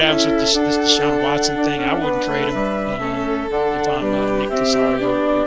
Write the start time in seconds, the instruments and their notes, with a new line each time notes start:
0.00 bassoon C#4, viola E4, violin A4, flute E5
0.52 bassoon D4, viola D4, flute F#5
1.00 bassoon D3
1.56 bassoon D4
1.75 bassoon C#4
2.00 bassoon B3, violin B4
2.26 bassoon A3
2.50 bassoon G3, flute E5
2.98 bassoon A3, viola C#4, violin A4
3.49 bassoon D3, viola D4, flute F#5
3.99 bassoon G3, violin G4, flute B4
4.49 bassoon C4, viola C4, flute E5
4.99 bassoon B3, viola D4, flute D5